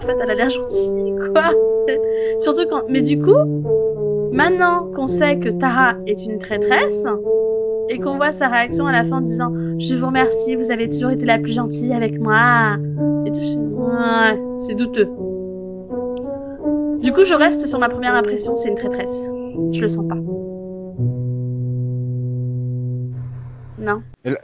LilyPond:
\new Staff \with { instrumentName = "tuba" } { \time 4/4 \tempo 4 = 83 b4 g4 a2 | d4 a8 gis8 fis4 f4 | fis4 gis4 a4 fis4 | e2 a4 d4~ |
d2 d'4 b4~ | b4 fis4 b8 cis'8 d'8 cis'8 | d'8 b8 gis8 ais8 b4 e4 | fis4 b,2. | }